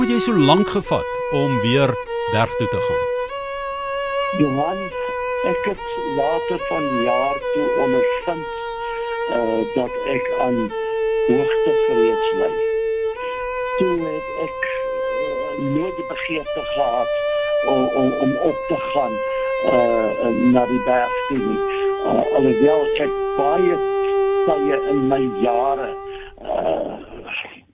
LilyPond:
\new Staff \with { instrumentName = "violin" } { \time 4/4 \tempo 4 = 73 fis'4 b'4. ais'8 b'4 | cis''2 b'4 ais'4 | cis''4 b'4 ais'2 | b'4 a'2. |
b'4 c''2. | d''2~ d''8 c''4.~ | c''4 b'4 g'4 a'4 | g'1 | }